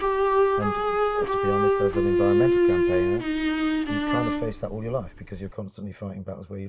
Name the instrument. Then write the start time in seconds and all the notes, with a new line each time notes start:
viola
0.00 G4
0.61 G#4
1.27 G4
1.94 F4
3.20 D#4
3.86 D4